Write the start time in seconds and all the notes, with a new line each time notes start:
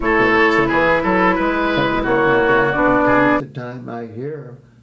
0.00 A3 E4 A4 C#5
0.66 E3 G#4 B4
1.03 F#3 A4
1.35 G#3 B4
2.02 A#3 F#4 C#5
2.72 B3 D4 D5
3.05 G#4